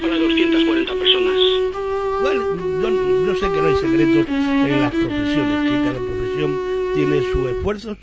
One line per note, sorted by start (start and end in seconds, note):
0.00 0.85 E4
0.86 1.71 F#4
1.73 2.57 G4
2.59 3.40 F#4
3.40 3.83 G4
3.83 4.25 E4
4.27 4.69 C#4
4.69 4.90 D4
4.92 5.08 E4
5.08 5.93 D4
5.95 7.64 F#4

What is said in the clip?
para 240 personas. Yo, yo, sé que no hay secretos en las profesiones, que cada profesión tiene su esfuerzo,